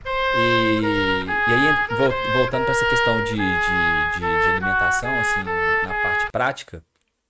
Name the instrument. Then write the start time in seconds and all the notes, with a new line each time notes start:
oboe
0.05 C5
0.82 A#4
1.27 G#4
1.88 A#4
2.09 C5
2.52 A#4
3.37 G#4
4.21 A4
4.60 F#4
5.03 G#4
5.45 A4
5.88 G#4